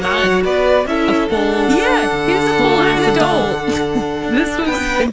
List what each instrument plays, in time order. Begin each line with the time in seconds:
0.00 cello A#3, viola F#4, violin C#5 F#5
0.23 cello F#3
0.44 cello B3, violin B4 D5
0.85 cello C#4, viola E4, violin A4 E5
1.29 viola D4, cello D4, violin F#5
2.12 cello D3
4.22 cello D4
4.65 cello B3, violin B4 G5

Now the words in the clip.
not a full yeah, he was a full ass grown adult. This was in